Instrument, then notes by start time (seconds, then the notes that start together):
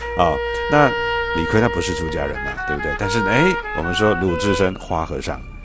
oboe
0.00 A#4
2.33 G#4
2.55 F#4
2.78 G#4
3.00 A#4
3.63 G#4
3.82 F#4
4.27 B4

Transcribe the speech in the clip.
啊，那李逵他不是出家人嘛，对不对？但是哎，我们说鲁智深花和尚，